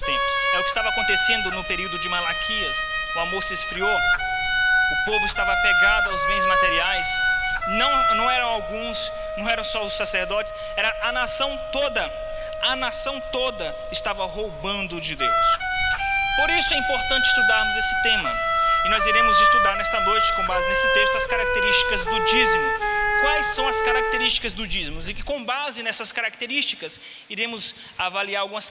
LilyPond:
\new Staff \with { instrumentName = "oboe" } { \time 4/4 \tempo 4 = 79 cis''4 fis''4 dis''2~ | dis''4 f''8 fis''4~ fis''16 gis''16 f''4 | cis''4 fis''4 e''4 dis''4~ | dis''1~ |
dis''1 | e''8 fis''8 g''4 fis''2 | e''4 d''4 e''4 c''4 | b'4 a'4 gis'4 a'4 | }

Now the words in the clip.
tempos. É o que estava acontecendo no período de Malaquias. O amor se esfriou, o povo estava apegado aos bens materiais. Não, não eram alguns, não eram só os sacerdotes, era a nação toda. A nação toda estava roubando de Deus. Por isso é importante estudarmos esse tema. E nós iremos estudar nesta noite, com base nesse texto, as características do dízimo quais são as características do dízimo e que, com base nessas características, iremos avaliar algumas